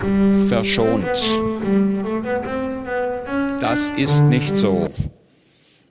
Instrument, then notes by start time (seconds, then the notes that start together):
double bass
0.01 G3
0.81 C4
1.02 B3
1.21 A3
1.63 G3
2.03 A3
2.23 B3
2.45 C4
2.85 B3
3.25 C#4
3.64 D4
4.06 D3
4.45 G3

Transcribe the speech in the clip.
verschont. Das ist nicht so,